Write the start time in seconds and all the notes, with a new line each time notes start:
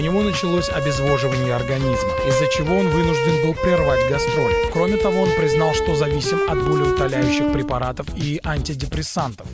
0.00 C#5
1.80 C5
2.64 A#4
3.56 C5
4.11 A#4
4.73 A4
6.23 G4
6.52 F#4
7.12 D4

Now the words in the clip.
него началось обезвоживание организма, из-за чего он вынужден был прервать гастроли. Кроме того, он признал, что зависим от болеутоляющих препаратов и антидепрессантов.